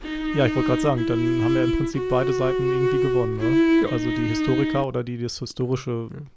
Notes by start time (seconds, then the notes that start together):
0.04 D#4
0.97 E4
1.94 F#4
3.40 E4
3.85 D#4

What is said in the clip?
Ja, ich wollte gerade sagen, dann haben wir im Prinzip beide Seiten irgendwie gewonnen. Ne? Ja. Also die Historiker oder die, die das Historische